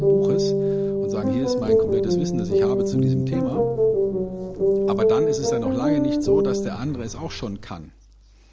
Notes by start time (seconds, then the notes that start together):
0.00 G3
1.22 C4
1.43 B3
1.66 A3
1.87 G3
2.06 F3
2.50 G3
2.91 C3
3.31 C4
3.55 A#3
3.76 A3
3.93 G3
4.12 F#3
4.59 G3
4.98 A3
5.42 A#3
5.63 C4
5.81 D4
6.26 G3